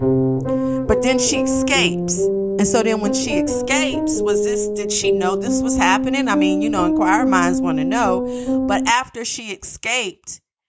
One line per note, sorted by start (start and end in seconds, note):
0.00 0.43 C3
0.45 0.87 C4
0.87 1.30 B3
1.33 1.73 C4
1.73 2.15 F3
2.15 3.02 G3
3.03 3.25 C4
3.29 3.47 D4
3.47 3.69 B3
3.69 3.91 C4
3.92 4.14 D#4
4.14 5.01 G#3
5.02 5.45 G3
5.45 6.31 C4
6.31 6.75 D4
6.76 7.18 D#4
7.18 8.04 C4
8.04 8.46 B3
8.46 8.89 C4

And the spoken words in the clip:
But then she escapes. And so then when she escapes, was this, did she know this was happening? I mean, you know, inquirer minds want to know. But after she escaped,